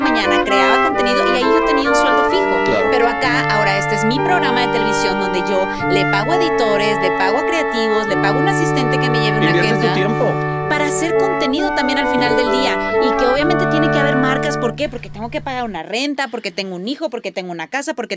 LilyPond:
<<
  \new Staff \with { instrumentName = "trumpet" } { \time 4/4 \tempo 4 = 130 c''8 d''8 e''4 d''4 c''4 | d''4 e''4. f''4.~ | f''4 g''2.~ | g''8 f''4 e''2~ e''8~ |
e''4. d''2~ d''8~ | d''1 | e''4 fis''2 e''4~ | e''4 d''2. | }
  \new Staff \with { instrumentName = "oboe" } { \time 4/4 g'8 b'8 c''4 b'4 a'8 g'8 | f'4 ais'4 a'2~ | a'4 ais'2.~ | ais'8 a'2.~ a'8~ |
a'1~ | a'1~ | a'2 b'2 | a'8 g'8 fis'2. | }
  \new Staff \with { instrumentName = "saxophone" } { \time 4/4 dis'8 f'8 g'4. f'8 e'4 | d'2 cis'4 d'4~ | d'1~ | d'4. cis'2~ cis'8~ |
cis'4. fis'2~ fis'8~ | fis'1 | cis'4 d'2. | cis'4 a2. | }
  \new Staff \with { instrumentName = "tuba" } { \time 4/4 dis'8 d'8 c'4 g4 a4 | ais8 a8 g4 a4 d4~ | d4 g2.~ | g8 d4 a2~ a8~ |
a4. d2~ d8~ | d2. fis4 | a4 d'8 cis'8 b8 a8 g4 | a4 d2. | }
>>